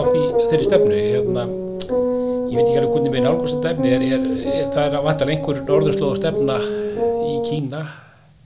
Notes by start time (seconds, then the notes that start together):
0.02 B3
0.32 A#3
0.64 G#3
1.24 F#3
1.89 B3
2.53 A#3
3.15 B3
3.77 C4
4.44 C#4
5.67 G3
6.31 G#3
6.96 A#3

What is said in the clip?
á því, þeirri stefnu hérna, ég veit ekki alveg hvernig með nálgast þetta efni, er, er, er, það er að vantar einhver norðurslóð stefna í Kína